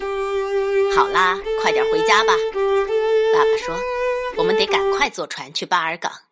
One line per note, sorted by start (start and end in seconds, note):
0.00 1.43 G4
1.44 2.53 A4
2.53 2.88 G4
2.88 3.60 A4
3.61 4.33 B4
4.35 4.68 A4
4.68 5.04 G4